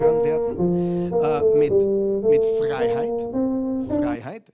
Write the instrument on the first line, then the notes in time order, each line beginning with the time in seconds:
tuba
0.00 A#3
0.57 F3
1.11 A#3
1.39 A3
1.69 G3
2.22 A3
2.77 A#3
3.32 C4
3.89 D4